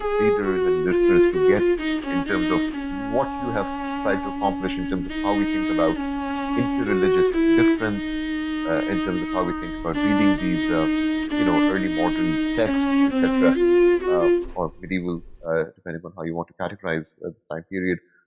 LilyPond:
\new Staff \with { instrumentName = "viola" } { \time 4/4 \tempo 4 = 133 gis'4 fis'4 f'4 fis'8 f'8 | dis'8 cis'8 dis'4 cis'2~ | cis'2.~ cis'16 dis'8.~ | dis'4~ dis'16 cis'2 fis'8.~ |
fis'16 e'4 dis'2~ dis'8.~ | dis'2 d'4 dis'4~ | dis'4 d'4 dis'2 | cis'4 c'4 f'4 fis'8 f'8 | }